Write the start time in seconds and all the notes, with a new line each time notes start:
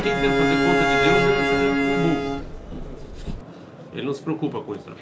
0.00 C#3 C#4 G#4 F5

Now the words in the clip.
Quem tenta fazer conta de Deus é, é, é burro. Ele não se preocupa com isso.